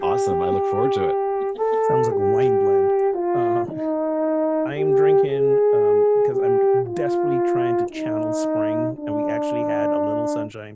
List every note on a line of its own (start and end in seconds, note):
0.00 1.57 G4
1.57 2.10 A4
2.10 3.14 G4
3.14 3.66 F4
3.68 4.73 D#4
4.75 5.28 G4
5.28 6.32 G#4
6.32 6.84 G4
6.85 7.90 F4
7.90 8.95 D#4
8.96 10.52 D4